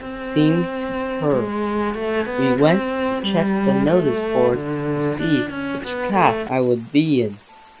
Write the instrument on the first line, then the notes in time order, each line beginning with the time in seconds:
cello
0.00 C4
1.32 G#3
1.94 A3
2.26 B3
2.61 C4
3.22 G3
3.88 A3
4.53 D3
5.18 D4
5.50 C#4
5.83 B3
6.13 A3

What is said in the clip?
seemed to purr. We went to check the notice board to see which class I would be in,